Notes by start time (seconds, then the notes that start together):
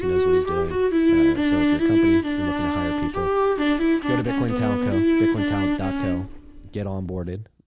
0.00 F#4
0.45 G4
0.70 F#4
0.91 E4
1.35 D4
1.79 E4
2.23 D4
3.13 G4
3.57 D4
3.79 E4
4.02 D4
4.25 C#4
4.49 B3
4.91 E4
5.36 D4
5.80 C#4